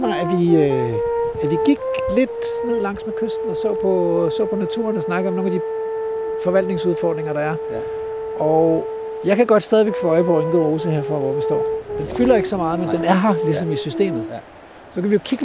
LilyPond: \new Staff \with { instrumentName = "horn" } { \time 4/4 \tempo 4 = 134 f'4 g'8 a'8 ais'4 a'4 | c''4 ais'4. a'4.~ | a'1~ | a'1~ |
a'1~ | a'2 b'2 | a'8 gis'8 a'4. gis'8 fis'4 | e'4. a'4 gis'8 e'4 | }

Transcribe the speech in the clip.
mig, at vi, øh, at vi gik lidt ned langs med kysten og så på, så på naturen og snakke om nogle af de forvaltningsudfordringer, der er. Ja. Og jeg kan godt stadigvæk få øje på Rynket Rose her for, hvor vi står. Den Ja. fylder ikke så meget, men Nej. den er her ligesom i systemet. Ja. Så kan vi jo kigge